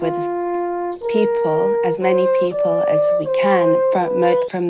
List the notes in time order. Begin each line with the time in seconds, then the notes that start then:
0.00 F4
1.01 A#4
2.00 C5
2.51 D5
3.25 C5
4.01 B4